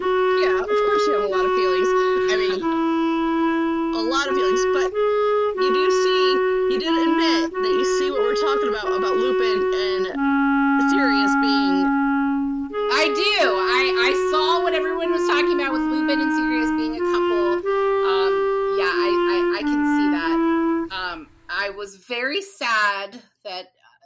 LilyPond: \new Staff \with { instrumentName = "clarinet" } { \time 4/4 \tempo 4 = 92 fis'4 gis'4 fis'2 | e'2~ e'8 fis'4 gis'8~ | gis'8 fis'2 e'4 fis'8~ | fis'8 gis'4 fis'2 cis'8~ |
cis'2.~ cis'8 gis'8~ | gis'8 fis'2~ fis'8 f'4 | dis'2 f'4 g'4~ | g'4 f'4 d'4 e'4 | }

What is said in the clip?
yeah, of course you have a lot of feelings. I mean, a lot of feelings, but you do see, you did admit that you see what we're talking about about Lupin and Sirius being I do. I I saw what everyone was talking about with Lupin and Sirius being a couple. Um, yeah, I, I I can see that. Um, I was very sad that